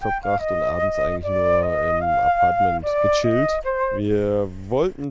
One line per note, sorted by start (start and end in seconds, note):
0.00 0.20 G5
0.22 0.38 F5
0.38 1.19 D#5
1.22 1.61 D5
1.61 2.00 D#5
2.00 2.81 F5
2.82 3.22 D5
3.22 3.62 D#5
3.63 4.04 C5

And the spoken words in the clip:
verbracht und abends eigentlich nur im Apartment gechillt. Wir wollten